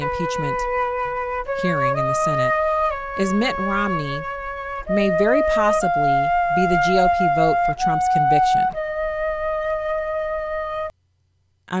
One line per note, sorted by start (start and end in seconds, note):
0.00 1.45 B4
1.46 1.94 C#5
1.94 2.90 D#5
2.90 4.84 C#5
4.86 5.81 D#5
5.81 7.74 F5
7.75 8.72 F#5
8.73 10.90 D#5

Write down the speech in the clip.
impeachment hearing in the Senate is Mitt Romney may very possibly be the GOP vote for Trump's conviction. I